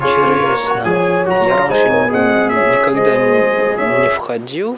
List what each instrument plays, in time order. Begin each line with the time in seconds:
0.00 tuba C#4, trombone F4, horn G#4, trumpet C#5
0.22 tuba C4
0.39 tuba A#3, horn A#4
0.66 trombone F#4
0.83 tuba F3, trombone G#4, horn C#5, trumpet G#5
1.25 tuba F#3, trombone F#4, trumpet A#5
1.49 trombone F4
1.68 tuba G#3, trombone D#4, horn C5, trumpet G#5
1.88 tuba A#3, horn C#5
2.08 tuba C4, trombone G#4, horn D#5, trumpet F#5
2.48 tuba C#4, horn C#5, trumpet E5
2.93 tuba G#3, horn C5, trumpet D#5
3.76 tuba C#4, horn C#5, trumpet E5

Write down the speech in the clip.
интересно. Я раньше никогда не входил